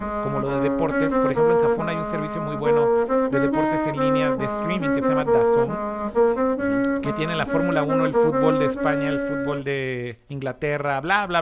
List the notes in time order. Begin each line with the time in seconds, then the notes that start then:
0.00 G#3
0.45 C#3
0.89 C#4
1.10 C4
1.35 A#3
1.76 G#3
2.63 A#3
3.07 C4
3.31 C#4
3.51 D#4
3.95 C4
4.37 G#3
4.79 C#4
5.00 C4
5.25 A#3
5.66 G#3
6.14 A#3
6.35 C4
6.56 C#4
7.03 G#3
7.45 C#4
7.87 C4
8.12 A#3
8.31 C4
8.74 C#4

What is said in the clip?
como lo de deportes, por ejemplo, en Japón hay un servicio muy bueno de deportes en línea de streaming que se llama DAZN, que tiene la Fórmula 1, el fútbol de España, el fútbol de Inglaterra, bla, bla,